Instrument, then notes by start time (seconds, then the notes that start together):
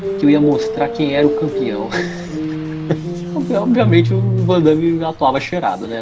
tuba
0.00 G3
0.39 A3
0.74 A#3
1.14 A3
1.51 G3
1.93 F3
2.28 D#3
3.03 F3
3.79 A#2